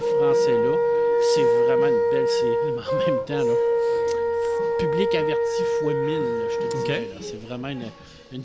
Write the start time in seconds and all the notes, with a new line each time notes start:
0.00 A#4
2.85 C5
3.30 A#4
7.19 G#4